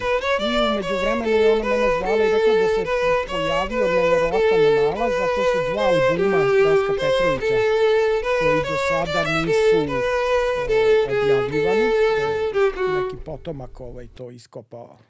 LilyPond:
\new Staff \with { instrumentName = "violin" } { \time 4/4 \tempo 4 = 146 b'8 cis''8 d''4 cis''4 a'4 | b'4 a'2 b'4 | cis''4 b'4. a'4. | b'2 c''4 g'4~ |
g'4 c''4 a'2 | b'4 cis''4 d''8 e''8 a'4 | b'2 a'4 gis'4 | a'2~ a'8 g'8 fis'4 | }